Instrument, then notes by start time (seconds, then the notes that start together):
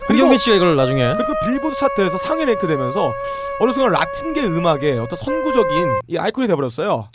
flute
0.00 C#5
0.76 D#5
1.51 C#5
5.26 C5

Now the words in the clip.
홍경민 씨가 이걸 나중에 그리고 빌보드 차트에서 상위 랭크되면서 어느 순간 라틴계 음악의 어떤 선구적인 이 아이콘이 돼버렸어요.